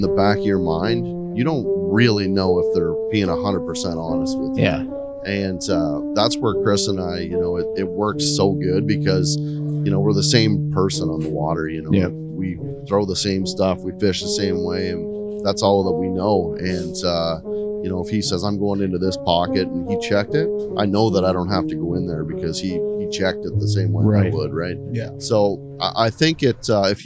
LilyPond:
\new Staff \with { instrumentName = "tuba" } { \time 4/4 \tempo 4 = 74 g4 f4 g4 a4 | b4 c'4 cis'4 d'4 | g4 a4 d2~ | d4. dis2 cis8~ |
cis8 fis4 gis2 ais8 | gis8 fis4 gis4 cis4 cis'8 | c'8 ais8 gis8 fis8 f8 dis8 cis8 fis8 | gis4 gis,4 cis2 | }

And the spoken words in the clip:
the back of your mind you don't really know if they're being 100% honest with you Yeah. And uh, that's where chris and i you know it, it works so good because you know we're the same person on the water you know Yep. we throw the same stuff we fish the same way and that's all that we know and uh, you know if he says i'm going into this pocket and he checked it i know that i don't have to go in there because he he checked it the same way i would right Yeah. so I, I think it uh, if